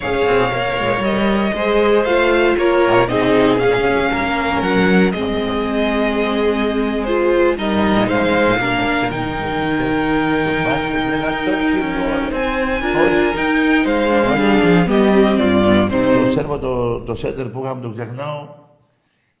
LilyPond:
<<
  \new Staff \with { instrumentName = "violin" } { \time 4/4 \tempo 4 = 117 f''2 dis''2 | f''4 cis''4 dis''4 f''4~ | f''4 fis''4 dis''2~ | dis''4.~ dis''16 c''4 dis''4 f''16~ |
f''4.~ f''16 g''2~ g''16~ | g''1 | gis''2 g''4 f''4~ | f''4 dis''4 d''4 c''4 | }
  \new Staff \with { instrumentName = "violin" } { \time 4/4 cis''2. c''4~ | c''4 ais'4 gis'2 | ais'2 gis'2~ | gis'2~ gis'8. ais'4 c''16~ |
c''8. ais'2.~ ais'16~ | ais'1 | c''4 ais'2 c''4 | gis'4 g'4 f'4 dis'4 | }
  \new Staff \with { instrumentName = "viola" } { \time 4/4 gis'4 ais'2 gis'4 | f'2 dis'4 cis'4~ | cis'2 c'2~ | c'4.~ c'16 f'4 dis'4~ dis'16~ |
dis'8. d'4 dis'2~ dis'16~ | dis'1~ | dis'4 f'4 dis'4. d'16 c'16 | d'4 b8 c'4 b8 c'4 | }
  \new Staff \with { instrumentName = "cello" } { \time 4/4 cis'8 c'8 ais8 gis8 g4 gis4 | a4 ais4 c'4 cis'4 | ais4 fis4 gis2~ | gis2~ gis8. g4 gis16~ |
gis8. ais4 dis2~ dis16~ | dis2 dis'4 cis'4 | c'4 d'4 dis'4 gis4 | g8 f8 g4 g,4 c4 | }
>>